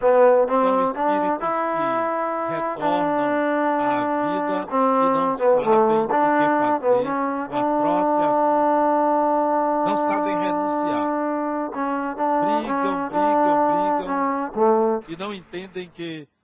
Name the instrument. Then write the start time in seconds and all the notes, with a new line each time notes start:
trombone
0.01 B3
0.48 C4
0.94 D4
1.40 E4
2.79 D4
4.70 C4
5.38 B3
5.62 A3
6.10 D4
6.81 B3
7.03 C#4
7.50 D4
11.74 C#4
12.16 D4
12.66 C#4
13.11 D4
14.05 C#4
14.55 A3